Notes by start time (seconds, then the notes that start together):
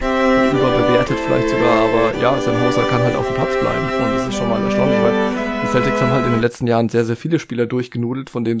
0.00 C4 G4 E5
0.52 B3 D4 D5
1.06 A3 E4 A4 C5
2.12 B3 D4 G4 D5
3.20 C4 E5
4.27 G3 B3 D5
4.83 A4
5.32 G#3 B4 E5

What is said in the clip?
überbewertet vielleicht sogar, aber ja, Sam Hoser kann halt auf dem Platz bleiben und das ist schon mal erstaunlich, weil die Celtics haben halt in den letzten Jahren sehr, sehr viele Spieler durchgenudelt, von denen